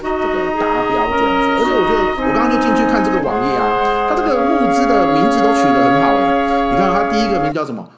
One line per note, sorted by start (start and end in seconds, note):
0.00 1.08 D#4
0.00 0.53 F#4
0.00 3.23 D#5
0.00 2.18 A#5
0.53 1.06 G#4
1.08 1.62 C#4
1.08 1.61 A#4
1.61 2.16 D#4
1.61 2.15 F#4
2.16 3.23 C4
2.16 3.25 D#4
2.16 3.25 G#5
3.23 4.31 G#3
3.23 7.52 G#4
3.23 4.30 C5
3.23 4.31 F#5
4.30 7.52 C#4
4.30 7.51 C#5
4.30 7.52 F5